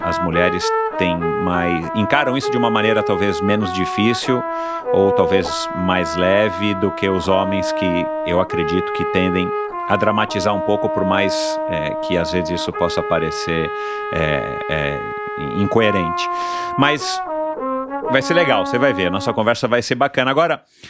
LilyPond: \new Staff \with { instrumentName = "trombone" } { \time 4/4 \tempo 4 = 99 e'8 gis'8 a'8 dis'8 gis'8 fis'8 e'4 | gis'2 fis'4 e'4 | b4 e'2. | dis'2 gis'2 |
f'4 dis'2.~ | dis'4 gis'2.~ | gis'2 f'2 | fis'8 dis'8 c'8 cis'16 dis'16 cis'2 | }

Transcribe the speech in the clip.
as mulheres têm mais. encaram isso de uma maneira talvez menos difícil ou talvez mais leve do que os homens que eu acredito que tendem a dramatizar um pouco, por mais é, que às vezes isso possa parecer é, é, incoerente. Mas vai ser legal, você vai ver, a nossa conversa vai ser bacana. Agora,